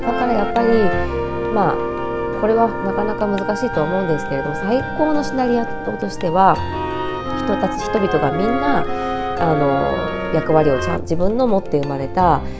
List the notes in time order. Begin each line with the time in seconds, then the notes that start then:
0.00 A3 C4 C5 F5
0.25 A#4
0.53 G3 F4 A4
0.81 F3
1.05 A#3 A#4 D5
3.20 D#3 D#4 G5
6.15 A#5
6.68 D#4 F#4 D#5
7.23 C4 D#4 G#5
7.78 G#3 G#4 C5
8.05 F#5
8.29 C#4 C#5 F5
8.84 C4 D#5 F#5
9.37 C#4 C#5 F5
9.90 F#3 A#4 D#5
10.44 G#3 G#4 C5
10.70 F#4